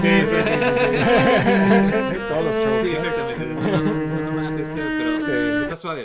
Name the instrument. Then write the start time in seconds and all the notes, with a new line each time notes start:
cello
0.00 G3
0.23 A3
0.47 B3
0.98 C4
1.42 G3
1.90 C4
2.15 A#3
2.38 A3
2.85 A#3
3.37 D#3
4.77 D#4
5.21 D4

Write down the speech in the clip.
Sí, sí, sí, sí, sí. Todos los tropes, Sí, ¿no? exactamente. No, no nomás este, pero Sí. está suave.